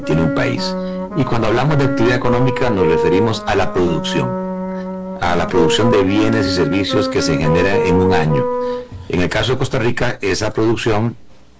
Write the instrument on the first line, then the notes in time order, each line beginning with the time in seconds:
bassoon
0.00 C#4
0.55 F#3
1.09 G#3
1.65 C#4
2.20 B3
2.75 A#3
3.29 G#3
3.83 F#3
5.24 G#3
5.51 A#3
5.77 B3
6.04 C#4
6.87 C4
7.14 C#4
7.41 B3
7.70 A#3
8.26 B3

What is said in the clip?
tiene un país. Y cuando hablamos de actividad económica nos referimos a la producción, a la producción de bienes y servicios que se genera en un año. En el caso de Costa Rica, esa producción